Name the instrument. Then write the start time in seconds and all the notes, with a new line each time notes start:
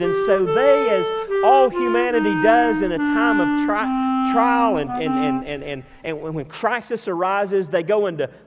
clarinet
0.00 G4
0.43 A4
1.27 G4
1.71 F4
2.08 D#4
2.94 D4
3.78 C4
4.83 B3
5.01 C4